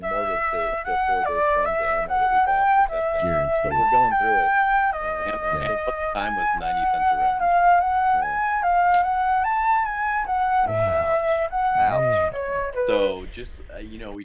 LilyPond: \new Staff \with { instrumentName = "flute" } { \time 4/4 \tempo 4 = 146 e''2 fis''4 d''4 | e''4 fis''4 g''4 e''4~ | e''4 a''4 g''2 | dis''2. gis''4 |
fis''2 f''4 fis''4 | gis''4 f''4 fis''4 a''4 | gis''4 fis''4 e''2 | fis''4 dis''4 cis''4 b'4 | }